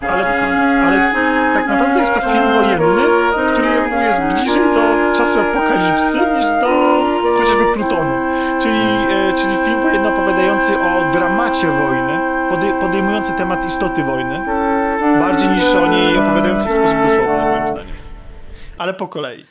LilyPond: <<
  \new Staff \with { instrumentName = "flute" } { \time 4/4 \tempo 4 = 108 f''4. fis''8 gis''4 f''4~ | f''4 cis''4 dis''4 f''8 fis''8 | gis''2 g''4 f''4 | ais''2 g''2~ |
g''1~ | g''1~ | g''2. fis''4~ | fis''4 e''2 fis''4 | }
  \new Staff \with { instrumentName = "oboe" } { \time 4/4 gis'2.~ gis'8 ais'8 | c''4 ais'4. gis'4. | ais'1~ | ais'4 d''4 c''2~ |
c''1~ | c''1~ | c''2 a'2 | b'2 a'2 | }
  \new Staff \with { instrumentName = "clarinet" } { \time 4/4 cis'2 dis'4 cis'4 | c'4 f'4 dis'4 cis'8 dis'8 | f'2 dis'2 | f'2 e'2~ |
e'1~ | e'1~ | e'2. d'4~ | d'2 cis'4 a4 | }
  \new Staff \with { instrumentName = "bassoon" } { \time 4/4 cis4 cis'4 c'4 cis'4 | a4 ais4 c'4 cis'4 | d'2 dis'2 | d'4 ais4 c'2~ |
c'1~ | c'1~ | c'2 cis'4 d'8 cis'8 | b8 a8 g4 a4 d4 | }
>>